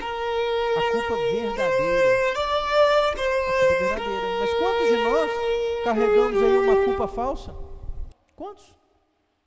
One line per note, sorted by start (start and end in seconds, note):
0.00 1.56 A#4
1.56 2.35 C5
2.35 3.14 D5
3.17 3.96 C5
3.97 5.94 A#4
5.94 6.33 G#4
6.33 7.12 G4